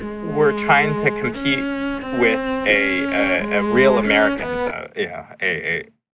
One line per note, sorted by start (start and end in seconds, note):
0.00 1.34 G#3
1.34 2.01 C#4
2.01 2.69 C4
2.71 3.39 C#4
3.39 4.04 G#3
4.04 4.38 C#4
4.40 4.71 B3